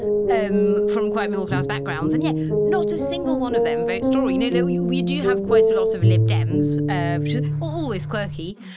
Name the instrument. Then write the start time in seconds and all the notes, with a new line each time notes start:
tuba
0.00 G#3
0.24 G3
0.47 G#3
1.50 C#3
1.99 D#3
2.49 G#3
2.98 C#4
3.24 C4
3.51 A#3
4.01 C4
4.50 F3
5.22 G3
5.48 A3
6.00 A2
6.49 D3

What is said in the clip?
Um, from quite middle class backgrounds, and yeah, not a single one of them votes Tory. You know, we, do have quite a lot of Lib Dems, uh, which is always quirky,